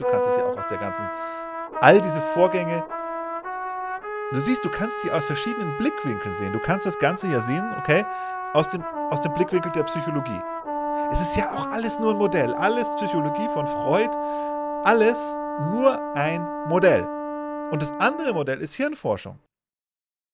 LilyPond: \new Staff \with { instrumentName = "trombone" } { \time 4/4 \tempo 4 = 104 b4 e'2 dis'4~ | dis'4 e'4 fis'4 gis'4~ | gis'1~ | gis'8 fis'2~ fis'8. e'16 d'8~ |
d'8 e'2 d'4. | cis'8 d'2.~ d'8~ | d'1~ | d'1 | }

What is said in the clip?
Du kannst es ja auch aus der ganzen all diese Vorgänge Du siehst, du kannst sie aus verschiedenen Blickwinkeln sehen. Du kannst das Ganze ja sehen, okay, aus dem aus dem Blickwinkel der Psychologie. Es ist ja auch alles nur 'n Modell. Alles Psychologie von Freud, alles nur ein Modell. Und das andere Modell ist Hirnforschung.